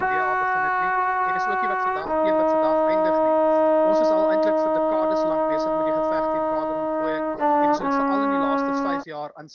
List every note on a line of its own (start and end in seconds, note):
0.00 2.05 F#4
2.07 7.38 D#4
7.38 7.80 D4
7.81 9.03 C#4